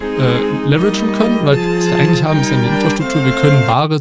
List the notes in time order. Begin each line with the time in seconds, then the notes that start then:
0.00 G#3 C4 D#4 G#4
0.76 G3 A#3 D#5
1.48 F3 F4 G#4 A5
2.25 G3 D#4 A#4 G5
2.62 D4
2.98 A3 C4 C5 F5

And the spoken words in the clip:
äh, leveragen können, weil was wir eigentlich haben, ist ja eine Infrastruktur, wir können Ware